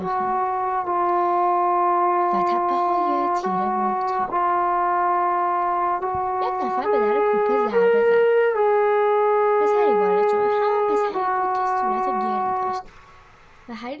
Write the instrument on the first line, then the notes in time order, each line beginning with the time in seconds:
trombone
0.00 F#4
0.85 F4
3.42 F#4
4.31 F4
6.01 F#4
6.84 G#4
7.71 A#4
8.54 G#4
11.13 F#4